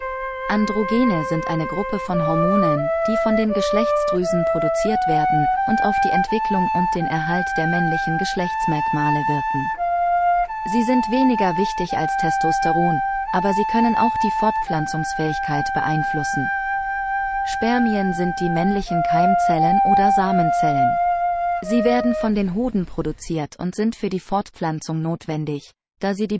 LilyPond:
\new Staff \with { instrumentName = "flute" } { \time 4/4 \tempo 4 = 86 c''2. d''4 | e''4 d''4 e''4 fis''4 | g''4 a''4 g''2 | a''2 f''4 a''4~ |
a''4 g''2 a''4~ | a''4 g''2.~ | g''2. f''4 | g''4 f''2 dis''4 | }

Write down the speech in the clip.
Androgene sind eine Gruppe von Hormonen, die von den Geschlechtsdrüsen produziert werden und auf die Entwicklung und den Erhalt der männlichen Geschlechtsmerkmale wirken. Sie sind weniger wichtig als Testosteron, aber sie können auch die Fortpflanzungsfähigkeit beeinflussen. Spermien sind die männlichen Keimzellen oder Samenzellen. Sie werden von den Hoden produziert und sind für die Fortpflanzung notwendig, da sie die